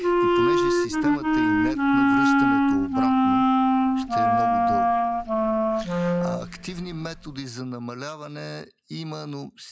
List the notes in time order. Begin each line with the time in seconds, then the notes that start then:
0.00 F4
0.88 D#4
1.01 D4
1.20 D#4
1.73 C#4
2.89 C4
4.07 A#3
5.25 A3
5.84 F3